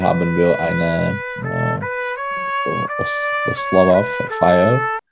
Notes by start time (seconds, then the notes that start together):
0.00 B4
1.44 A4
1.81 B4
2.16 C#5
2.88 D5
3.56 C#5
3.93 B4
4.30 A4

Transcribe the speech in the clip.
haben wir eine äh, Os Oslava Feier,